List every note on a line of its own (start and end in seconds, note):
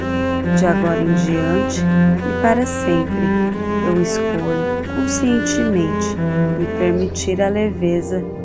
0.00 0.44 C4
0.44 0.64 F3
0.64 0.86 G3
0.87 1.05 A3
1.05 1.28 F3
1.33 1.74 C4
1.74 2.19 F3
2.20 2.62 B3
2.62 3.06 C4
3.08 3.52 G3
3.52 3.96 G#3
3.96 4.39 A3
4.39 4.83 B3
4.86 5.27 C#4
5.27 5.71 D4
5.74 6.16 G#3
6.16 6.60 E3
6.62 7.06 A3